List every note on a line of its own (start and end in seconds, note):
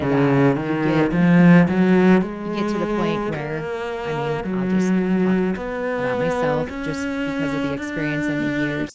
0.01 0.55 C#3
0.55 1.11 D#3
1.12 1.67 F3
1.68 2.21 F#3
2.21 3.32 G#3
3.35 4.43 A#3
4.43 5.55 F#3
5.56 6.67 B3
6.69 7.77 C#4
7.77 8.88 D4